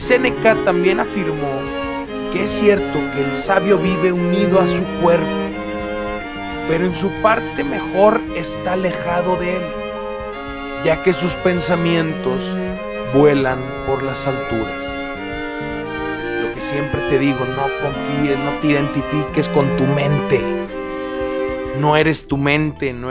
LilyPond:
<<
  \new Staff \with { instrumentName = "violin" } { \time 4/4 \tempo 4 = 87 gis'2 cis''4 dis''4 | f''4 dis''8 cis''8 c''8 cis''8 dis''4 | f''2 g''2 | dis''2. f''4~ |
f''4. dis''2 f''8~ | f''2. g''4 | gis''4 g''4 f''4 dis''4 | d''2 c''2 | }
  \new Staff \with { instrumentName = "violin" } { \time 4/4 f'8 fis'8 gis'4. ais'8 gis'4~ | gis'4 g'4 gis'4 ais'4 | c''4 ais'2. | c''2. cis''4~ |
cis''2~ cis''8 c''4 cis''8~ | cis''2 ais'2 | c''8 d''8 dis''4. d''4 c''8~ | c''4 b'4 g'2 | }
  \new Staff \with { instrumentName = "viola" } { \time 4/4 cis'8 dis'8 f'8 dis'8 cis'4 c'4 | cis'8 c'8 ais4 f'4 dis'4~ | dis'4 d'4 dis'2~ | dis'4 gis'2.~ |
gis'8 ais'2 gis'4.~ | gis'2. g'8 f'8 | dis'8 f'8 g'4 c'8 d'8 dis'8 g'8 | gis'4 g'8 f'8 dis'2 | }
  \new Staff \with { instrumentName = "cello" } { \time 4/4 cis4 cis'8 c'8 ais4 gis4 | cis4 dis4 f4 g4 | gis4 ais4 dis2 | gis2. cis'4 |
c'8 ais8 gis8 fis4 gis4 cis8~ | cis4 cis'4 d'4 dis'8 d'8 | c'4. ais8 a8 b8 c'4 | f4 g4 c'2 | }
>>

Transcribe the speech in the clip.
Seneca también afirmó que es cierto que el sabio vive unido a su cuerpo, pero en su parte mejor está alejado de él ya que sus pensamientos vuelan por las alturas. Lo que siempre te digo, no confíes, no te identifiques con tu mente. No eres tu mente, no